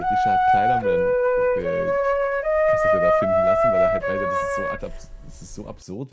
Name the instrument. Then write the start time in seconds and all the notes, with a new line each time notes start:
flute
0.00 F#5
0.81 B4
1.63 C#5
2.42 D#5
3.20 E5
4.01 C#5